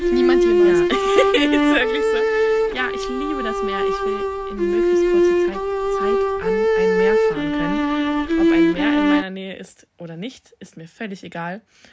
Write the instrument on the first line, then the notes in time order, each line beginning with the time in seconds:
viola
0.00 F4
0.90 G4
1.35 D4
1.78 A4
2.77 G4
4.57 F4
5.53 G4
6.42 A4
7.34 D4
8.28 E4
8.77 D4